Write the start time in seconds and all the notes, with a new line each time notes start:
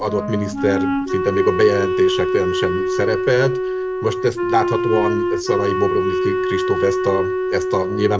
0.00 G#3
0.52 C#4
1.06 F#4
4.34 F4
5.43 F#4